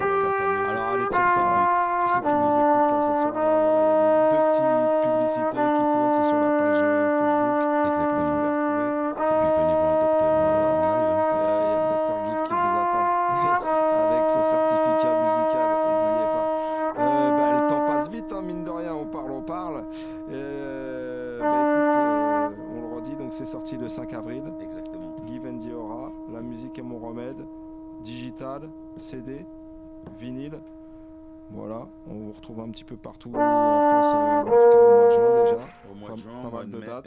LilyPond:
\new Staff \with { instrumentName = "trombone" } { \time 4/4 \tempo 4 = 54 g'4 f'4 d'4 dis'4~ | dis'4 d'2.~ | d'16 dis'2. f'8.~ | f'16 dis'2. d'8.~ |
d'16 dis'2. d'8.~ | d'16 dis'2.~ dis'8.~ | dis'1~ | dis'2 d'4 ais4 | }